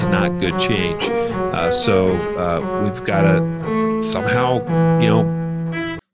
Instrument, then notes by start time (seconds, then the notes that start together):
double bass
0.00 F3
0.50 F#3
0.75 G#3
1.05 A#3
1.32 F#3
1.58 B3
1.81 A#3
2.09 G#3
2.61 F#3
3.12 E3
3.66 A3
4.18 B3
4.67 E3
5.72 E4